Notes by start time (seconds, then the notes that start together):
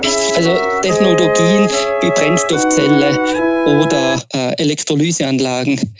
0.00 C#4 E4 G#4 E5
0.42 F#4 A#4
0.86 G#3 G#4 C5 D#5
1.69 C#4 C#5 E5
2.50 D#4 F#4 B4 F#5
3.33 E4 G#5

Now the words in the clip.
Also Technologien wie Brennstoffzelle oder äh, Elektrolyseanlagen